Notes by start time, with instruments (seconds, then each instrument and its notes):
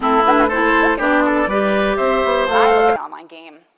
0.00 bassoon A3, clarinet C4, oboe E4, flute A4
0.25 clarinet D4, flute B4
0.48 clarinet E4, oboe A4, flute C5
0.98 bassoon B3, clarinet D4, oboe G4, flute D5
1.25 oboe A4
1.47 bassoon G3, clarinet G4, oboe B4
1.96 bassoon C4, oboe C5, flute E5
2.24 bassoon B3
2.47 bassoon A3, clarinet A4, flute F5